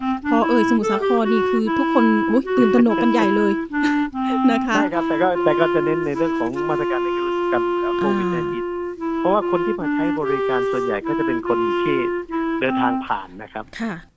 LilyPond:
\new Staff \with { instrumentName = "clarinet" } { \time 4/4 \tempo 4 = 147 c'8 d'8 e'4 a'8 g'8 fis'4 | e'2 fis'4 e'4~ | e'4 d'4 c'4. d'8 | e'4 f'2 e'4 |
f'1~ | f'2 e'4 f'4 | d'4 g'2 e'4 | f'2 e'4 c'4 | }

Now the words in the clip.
พอเอ่ยสมุทรสาครนี่คือทุกคนอุ้ยตื่นตระหนกกันใหญ่เลยนะคะใช่ครับแต่ก็แต่ก็จะเน้นในเรื่องของมาตรการในการป้องกันโควิด -19 เพราะว่าคนที่มาใช้บริการส่วนใหญ่ก็จะเป็นคนที่ เดินทางผ่านนะครับ ค่ะ